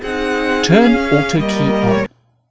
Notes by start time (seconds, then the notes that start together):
0.00 C4 D#4 G#4 F#5
0.67 C#4 F5
1.36 G3 A#3 A#4 D#5
1.89 C#5